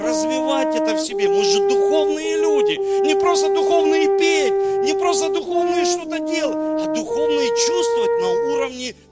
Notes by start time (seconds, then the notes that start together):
0.00 D#4
1.09 G4
2.21 G#4
2.75 G4
5.45 F4
6.00 D#4
7.07 A#4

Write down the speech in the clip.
развивать это в себе. Мы же духовные люди. Не просто духовные петь, не просто духовные что-то делать, а духовные чувствовать на уровне